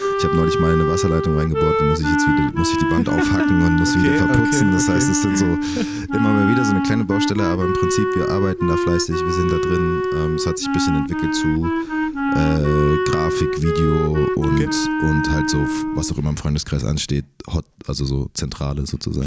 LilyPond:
\new Staff \with { instrumentName = "clarinet" } { \time 4/4 \tempo 4 = 119 g'2. a'4 | d'4 e'4 d'2~ | d'1 | cis'2 d'8 e'8 fis'4~ |
fis'4 f'4 fis'2~ | fis'4 cis'4 dis'4 e'8 dis'8 | cis'4 fis'2 gis'4 | fis'8 e'8 dis'2. | }